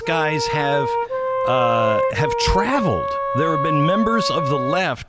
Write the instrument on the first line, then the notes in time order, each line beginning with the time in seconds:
saxophone
0.00 A#4
1.08 C5
2.13 A#4
2.67 C#5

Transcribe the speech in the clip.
guys have uh, have traveled. There have been members of the left